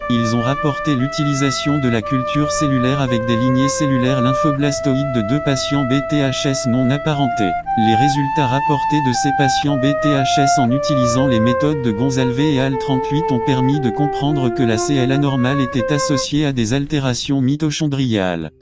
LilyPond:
\new Staff \with { instrumentName = "flute" } { \time 4/4 \tempo 4 = 118 d''2 e''2 | d''2 c''2 | d''4 e''2.~ | e''2 f''4 g''4 |
a''2 g''4 dis''4 | f''4 d''4 c''4 ais'4~ | ais'4 a'2 g'4 | f'2 cis''4 c''4 | }